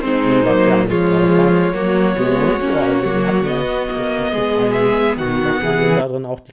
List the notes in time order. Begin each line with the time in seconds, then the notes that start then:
0.00 G#3 C4 D#4 C5
0.43 F#3 A#3
0.87 F3 G#3 F4 C#5
1.73 F#3 A#3 F#4
2.16 G#3 B3
2.59 A#3 C#4
3.03 F#3 A#3
3.45 B3 D#5
3.90 A#3
4.31 G#3 G#4
4.72 E5
5.16 D#3 F#4 F#5
5.60 E3 G#4